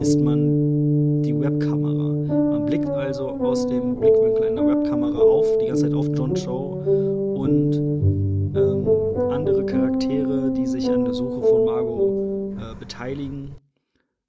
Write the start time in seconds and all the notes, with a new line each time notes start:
0.00 D3
2.29 D4
2.84 C#4
3.39 B3
4.00 A3
4.56 D4
5.16 A3
5.70 D3
6.28 F#3
6.84 G3
7.44 D3
8.00 G2
8.54 G3
8.85 A3
9.15 B3
9.44 G3
9.72 C4
10.84 B3
11.41 A3
11.96 G3